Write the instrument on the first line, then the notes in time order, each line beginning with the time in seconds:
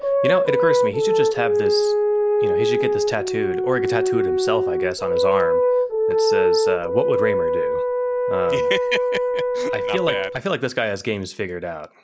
horn
0.00 C#5
0.45 B4
0.93 A4
1.33 G#4
3.16 F#4
4.98 B4
5.89 A4
6.81 B4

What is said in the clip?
you know, it occurs to me he should just have this, you know, he should get this tattooed, or he could tattoo it himself, I guess, on his arm that says, uh, What would Reimer do? Um, I feel like bad. I feel like this guy has games figured out.